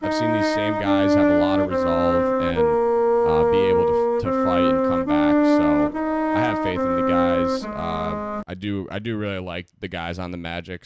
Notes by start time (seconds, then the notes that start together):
0.01 D#4
0.84 D4
1.69 C4
2.54 A#3
4.23 C4
5.05 D4
5.93 D#4
6.74 C4
7.61 G#3